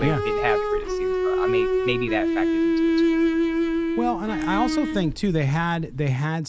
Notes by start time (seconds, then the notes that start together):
0.00 G#4
0.85 F#4
2.07 E4
4.27 D#4